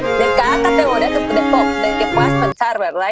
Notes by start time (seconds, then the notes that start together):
0.00 A#3 G#4 C5 F5
0.22 G#3
0.43 A#3 C#4 A#4 F#5
0.65 F5
0.84 C4 D#4 D#5
1.09 G#4
1.27 C#4 F5
1.70 C#4
1.91 D#4
2.10 C#3 F4 C#5
2.33 G4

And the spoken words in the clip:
de cada categoría que, de pop, de que puedas pensar, ¿verdad?